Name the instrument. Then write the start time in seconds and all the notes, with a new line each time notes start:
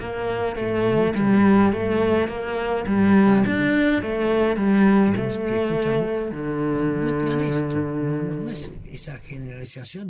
cello
0.00 A#3
0.56 A3
1.14 G3
1.73 A3
2.28 A#3
2.86 G3
3.46 D4
4.02 A3
4.56 G3
5.17 A3
6.31 D3